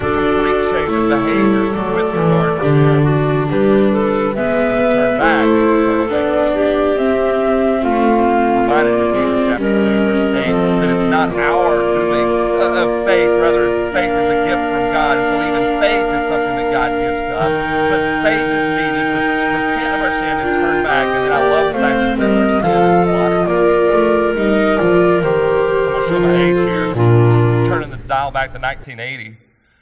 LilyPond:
<<
  \new Staff \with { instrumentName = "flute" } { \time 4/4 \tempo 4 = 69 d''4 cis''4 d''2 | b'4 e''4 c''4 d''4 | e''4 f''4 d''4 dis''4~ | dis''4 d''2. |
f''1 | g''1~ | g''4 f''8 dis''8 f''8 dis''8 d''4 | dis''8 d''8 c''2 ais'4 | }
  \new Staff \with { instrumentName = "clarinet" } { \time 4/4 a'2. g'8 fis'8 | g'8 a'8 b'4 a'4. g'8~ | g'4 f'2 ais'4 | a'4 f'2 ais'4~ |
ais'1~ | ais'1 | dis''8 d''8 c''8 ais'8 a'4 ais'4~ | ais'2~ ais'8 a'8 f'4 | }
  \new Staff \with { instrumentName = "viola" } { \time 4/4 fis'4 e'4 a4 d'4~ | d'4 b4 e'4 d'4 | c'2 ais8 c'8 cis'4 | c'4 ais2 f'4 |
d'1 | dis'2.~ dis'8 f'8 | g'4 c'4 f'2 | dis'8 f'8 g'4 f'8. dis'16 d'4 | }
  \new Staff \with { instrumentName = "double bass" } { \time 4/4 d'4 a8 g8 fis8 e8 d4 | g4 gis4 a4 b4 | c'4 a4 ais8 gis8 g4 | f4 ais2.~ |
ais1 | dis2 dis'4. d'8 | c'8 ais8 a8 g8 f4 ais8 a8 | g8 f8 dis4 f4 ais,4 | }
>>